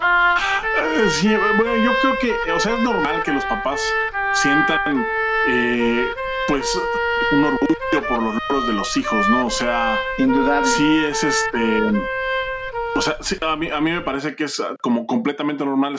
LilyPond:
\new Staff \with { instrumentName = "oboe" } { \time 4/4 \tempo 4 = 146 f'4 g'8 a'8 ais'4 a'4 | c''4. ais'8 a'8 c''8 ais'8 a'8 | g'4 a'4 g'2 | a'2 ais'4 c''4 |
ais'2. c''8 d''8 | dis''2 d''4 c''4~ | c''4 ais'2 a'4 | ais'4 c''2 ais'4 | }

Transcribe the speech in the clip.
Eh, sí, bueno, yo creo que, o sea, es normal que los papás sientan, eh, pues, un orgullo por los logros de los hijos, ¿no? O sea, indudable. Sí, es este. O sea, a, mí, a mí me parece que es como completamente normal.